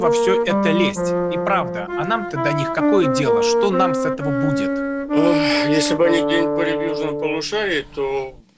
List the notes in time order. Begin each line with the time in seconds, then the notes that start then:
0.00 A#3
0.47 G3
0.94 F3
1.87 F4
2.34 E4
2.78 D4
3.00 C4
3.24 A#3
3.71 C4
4.18 C#4
5.07 D4
6.02 D3